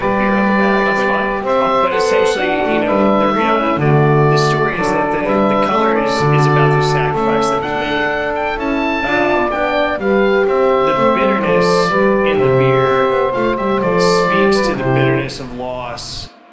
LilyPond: <<
  \new Staff \with { instrumentName = "oboe" } { \time 4/4 \tempo 4 = 126 d''2. e''4 | fis''2 e''2 | d''2. e''4~ | e''8 d''2~ d''8 e''4 |
fis''4. g''8 a''2 | g''4 f''4 e''2 | d''2 e''2 | f''8 e''8 d''2 c''4 | }
  \new Staff \with { instrumentName = "saxophone" } { \time 4/4 b'2. c''4~ | c''4 fis'4 b'4 a'8 e'8 | fis'2 a'4 b'4 | a'1~ |
a'2. d''4~ | d''4 b'4 c''2~ | c''4 b'4 c''2~ | c''2~ c''8 b'8 g'4 | }
  \new Staff \with { instrumentName = "horn" } { \time 4/4 g'1 | a'4 d'2 cis'4 | a2 d'2 | cis'4 fis'2 cis'4 |
d'2 e'4 f'4 | d'4 g'2 c'4 | a'4 g'2. | f'8 g'8 a'4 g'8. f'16 e'4 | }
  \new Staff \with { instrumentName = "double bass" } { \time 4/4 g2. c'4 | b4. a8 g4 a4 | d2 fis4 g4 | a4 d2 a4 |
d'2 cis'4 d'4 | b4 g4 c'4 a8 g8 | f4 g4 c4 c'8 b8 | a8 g8 f4 g4 c4 | }
>>